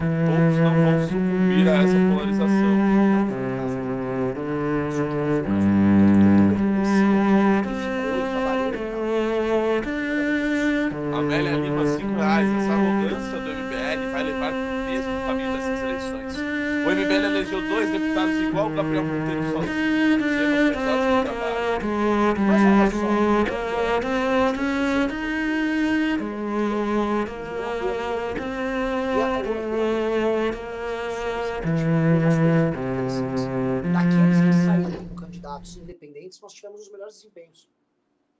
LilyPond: \new Staff \with { instrumentName = "cello" } { \time 4/4 \tempo 4 = 55 e4 fis4 g4 c4 | d4 g,4 g4 c'4 | a4 d'4 d4 g4 | c'2. d'4 |
dis'4 dis4 dis'8 d'8 c'8 ais8 | gis8 g8 gis8 ais8 c'8 cis'8 dis'4 | gis4 ais4 c'4 a4 | ais4 e4 c4 f4 | }